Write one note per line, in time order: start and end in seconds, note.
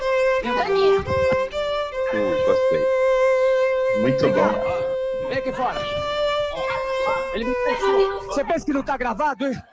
0.00 0.42 C5
0.44 0.65 B4
0.66 1.06 G4
1.06 1.48 C5
1.51 1.91 D5
1.91 5.72 C5
5.72 6.54 D5
6.54 7.39 C5
7.41 7.79 B4
7.79 8.22 G4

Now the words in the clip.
Daniela. Uh, gostei. Muito bom. Vem aqui fora. Ele me deu um soco. Você pensa que não tá gravado?